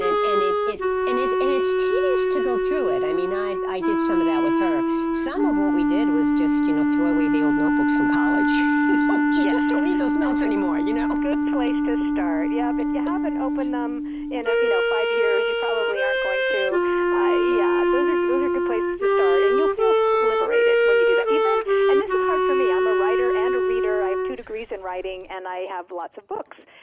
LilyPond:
\new Staff \with { instrumentName = "clarinet" } { \time 4/4 \tempo 4 = 79 gis'4 fis'2.~ | fis'4 e'2 d'4~ | d'1~ | d'1~ |
d'2. ais'4~ | ais'4 c''4 f'2~ | f'4 g'4 a'4 ais'4 | a'8 g'8 fis'2. | }